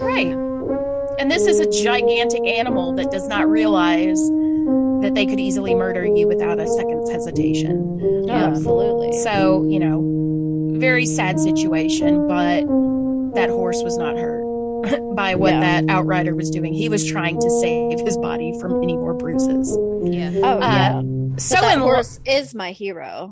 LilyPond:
\new Staff \with { instrumentName = "tuba" } { \time 4/4 \tempo 4 = 90 c'4 cis'4 gis4 ais4 | c'8 cis'8 dis'2 c'4~ | c'8 ais8 gis4 ais4 dis8 f8 | g8 dis8 ais4 dis2~ |
dis4 dis'4 d'4 c'4 | ais2. dis4~ | dis2 ais2 | b4 c'8 gis8 f8 g8 c4 | }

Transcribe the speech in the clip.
right Yeah. and this is a gigantic animal that does not realize that they could easily murder you without a second's hesitation Oh, Um, absolutely. So, you know, very sad situation, but that horse was not hurt by what Yeah. that outrider was doing. He was trying to save his body from any more bruises. yeah. oh uh, yeah. So that in lo- horse is my hero.